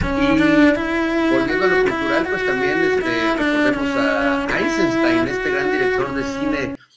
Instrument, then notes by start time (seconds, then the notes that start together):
cello
0.02 C#4
0.38 D4
0.75 E4
1.48 F#4
1.89 E4
2.25 F#4
3.01 E4
3.37 D4
3.74 C#4
4.51 E4
5.27 F#4
6.02 C#4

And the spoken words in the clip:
Y volviendo a lo cultural, pues también este, recordemos a Einstein, este gran director de cine,